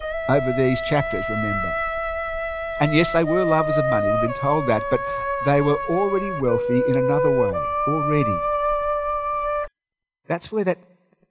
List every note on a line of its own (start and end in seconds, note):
0.00 3.21 E5
3.22 4.27 D#5
4.27 6.41 C#5
6.46 7.52 B4
7.52 9.66 D5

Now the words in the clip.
over these chapters, remember. And yes, they were lovers of money, we've been told that, but they were already wealthy in another way, already. That's where that